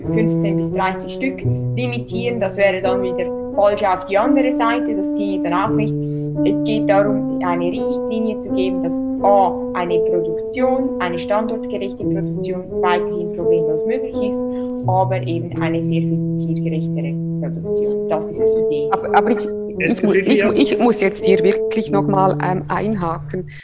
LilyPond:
\new Staff \with { instrumentName = "tuba" } { \time 4/4 \tempo 4 = 85 e4 fis4 b,4 fis4 | b4 cis'4 d'2 | d4 d'4 c'4 b4 | c'4 b4 a4 b4~ |
b4 e8 fis8 gis4 a4 | b4 b,4 e2~ | e4 gis4 a4 gis4 | fis4 gis4 a4 d4 | }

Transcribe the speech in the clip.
15 bis 30 Stück limitieren. Das wäre dann wieder falsch auf die andere Seite, das ginge dann auch nicht. Es geht darum, eine Richtlinie zu geben, dass A, eine Produktion, eine standortgerechte Produktion weiterhin problemlos möglich ist, aber eben eine sehr viel tiergerechtere Produktion. Das ist die mhm. Idee. Aber, aber ich, ich, ich, ich, muss jetzt hier wirklich nochmal ähm, einhaken.